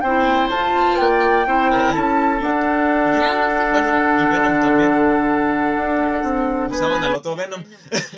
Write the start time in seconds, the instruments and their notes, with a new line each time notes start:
0.00 bassoon C4, clarinet E4, oboe C5, flute G5
0.49 bassoon F4, clarinet F4, flute A5
0.96 bassoon A#3, oboe D5, flute G5
1.45 bassoon C4, clarinet E4, oboe C5
1.71 oboe A#4
1.91 bassoon C#4, oboe A4, flute A5
2.40 clarinet D4, bassoon D4, flute F#5
4.32 bassoon D3
5.76 bassoon D4
6.23 bassoon C4
6.69 bassoon B3, oboe B4, flute G#5